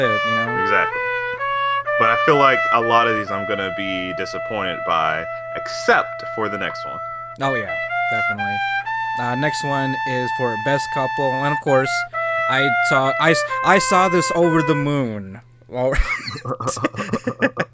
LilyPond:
\new Staff \with { instrumentName = "trumpet" } { \time 4/4 \tempo 4 = 129 d''4 a'4 b'4 cis''4 | d''4 e''4 d''4 e''4~ | e''1~ | e''1 |
d''8 e''8 f''4 g''4 a''4~ | a''1~ | a''4 g''8 f''8 e''4 f''4 | e''8 d''8 c''2 b'4 | }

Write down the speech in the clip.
it. You know. exactly. But I feel like a lot of these I'm gonna be disappointed by, except for the next one. Oh yeah, definitely. Uh, next one is for best couple, and of course, I saw I, I saw this over the moon. Wow.